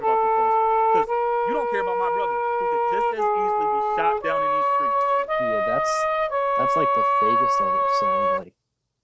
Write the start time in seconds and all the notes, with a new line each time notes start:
0.00 A4
1.06 A#4
3.14 G#4
4.20 C#5
5.27 D#5
6.29 C#5